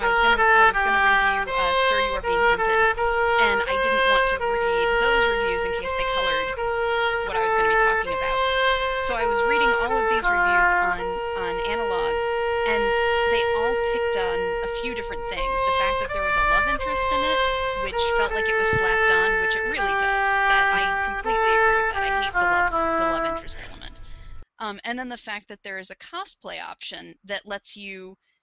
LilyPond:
\new Staff \with { instrumentName = "oboe" } { \time 4/4 \tempo 4 = 82 ais'8 a'8 g'4 c''4 ais'8 a'8 | ais'4 c''4 ais'2 | c''4 ais'4 a'4 c''4~ | c''8 ais'4 a'8 f'4 ais'4~ |
ais'1~ | ais'4 c''4 d''4 c''4~ | c''8 ais'8 a'2 g'4~ | g'4 a'4 g'8 f'8 e'4 | }